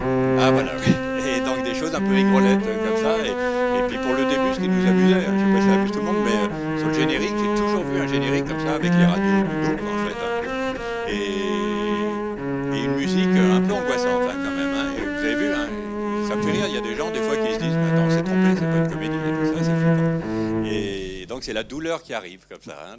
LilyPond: \new Staff \with { instrumentName = "cello" } { \time 4/4 \tempo 4 = 92 c4 c'2 g4 | a4 b4 c'4 fis4 | g4 gis4 dis4 gis4 | cis4 dis8 f8 g8 dis8 gis8 ais8 |
c'8 ais8 gis2 cis4 | fis4 b4 cis'4 d'4 | gis2 a4 e4 | fis8 e8 dis4 e4 a,4 | }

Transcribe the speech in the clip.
Ah voilà. Et donc des choses un peu aigrelettes euh, comme ça. Et, puis pour le début, ce qui nous amusait, hein, je ne sais pas si ça amuse tout le monde, mais euh, sur le générique, j'ai toujours vu un générique comme ça avec les radios du dos, en fait. Hein. Et, une musique un peu angoissante hein, quand même. Et vous avez vu, ça me fait rire, il y a des gens des fois qui se disent, mais attends, on s'est trompé, c'est pas une comédie et tout ça, c'est flippant. Et donc c'est la douleur qui arrive comme ça.